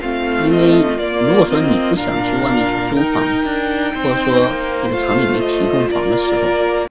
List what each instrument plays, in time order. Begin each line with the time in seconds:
0.00 cello A3, viola C4, violin F4 F5
0.51 violin D#5
0.97 viola A#3, cello A#3, violin D5
1.48 viola C4, violin D#5
1.95 cello A#2, viola D4, violin A#4 F5
2.95 cello D#4, viola D#4, violin G5
3.44 cello D4
3.94 cello C4, violin C5
4.44 cello A#3
4.90 cello A3, viola F4, violin F5
5.39 violin D#5
5.90 cello A#3, violin A#4 D5